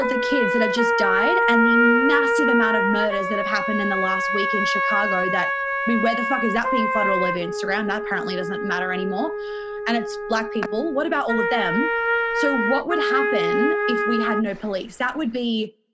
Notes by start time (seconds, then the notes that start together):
0.00 B4
0.77 A#4
3.10 C#5
6.63 C5
7.39 G#4
11.28 A#4
12.89 G#4